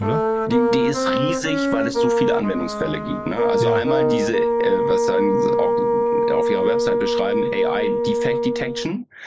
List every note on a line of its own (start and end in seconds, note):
0.01 0.49 A3
0.49 0.93 A#3
0.93 1.41 C4
1.43 1.91 C#4
1.93 2.41 A#3
2.41 3.35 G#3
3.35 3.83 A#3
3.83 4.30 D#3
4.30 8.86 A#3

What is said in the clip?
oder? Die, die ist riesig, weil es so viele Anwendungsfälle gibt. Ne? Also ja. einmal diese, äh, was sagen auch auf ihrer Website beschreiben, AI Defect Detection.